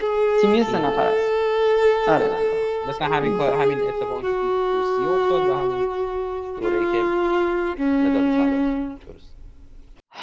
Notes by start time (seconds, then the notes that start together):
0.00 G#4
0.60 A4
3.03 G#4
4.22 F#4
6.62 F4
7.76 C#4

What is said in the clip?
تیمی سه نفر است. آره. مثل همین کار همین اتفاقی که تو روسیه افتاد و همون دوره‌ای که مدال طلا درست.